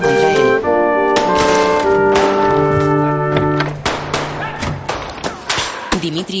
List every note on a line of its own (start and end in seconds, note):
0.00 0.31 G3
0.00 0.31 A#3
0.00 0.62 G4
0.00 0.61 G5
0.31 0.62 A3
0.31 0.61 C4
0.61 1.25 A#3
0.61 3.67 D4
0.61 0.92 F4
0.61 1.24 D5
0.92 1.23 G4
1.24 1.82 F#3
1.24 1.84 A4
1.24 1.85 C5
1.82 2.43 G3
1.82 3.06 G4
1.82 2.15 A#4
2.18 3.71 A4
2.48 3.71 D3
3.07 3.69 F#4